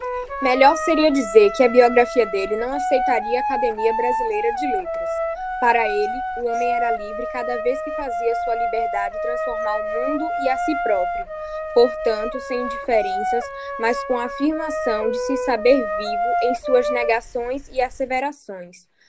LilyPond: \new Staff \with { instrumentName = "flute" } { \time 4/4 \tempo 4 = 112 b'8 cis''8 dis''4 e''2~ | e''4 fis''4 gis''4 a''4 | gis''8 fis''8 e''4 fis''2 | f''4 dis''2 f''4~ |
f''4 dis''2 f''4~ | f''4 dis''2 cis''4 | fis''4 cis''2 dis''4 | b'4 dis''4 f''4 d''4 | }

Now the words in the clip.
Melhor seria dizer que a biografia dele não aceitaria a Academia Brasileira de Letras, para ele, o homem era livre cada vez que fazia sua liberdade transformar o mundo e a si próprio, portanto, sem diferenças, mas com a afirmação de se saber vivo em suas negações e asseverações.